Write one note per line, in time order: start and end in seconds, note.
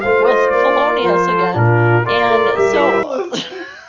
0.00 0.52 A3
0.00 1.52 F4
0.00 0.78 C5
0.00 0.25 F5
0.27 0.49 D#5
0.49 1.02 A#3
0.49 1.00 D5
0.80 1.28 A#4
1.02 1.52 F3
1.02 1.55 C5
1.28 1.53 A4
1.52 2.05 A#2
1.52 2.02 D4
1.52 2.05 F4
1.52 2.05 A#4
2.05 2.28 A#3
2.05 2.54 F4
2.05 3.03 A#4
2.05 2.56 D5
2.28 2.53 A3
2.54 3.03 G3
2.54 3.03 G4
2.54 3.03 E5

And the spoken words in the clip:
with Felonius again. And so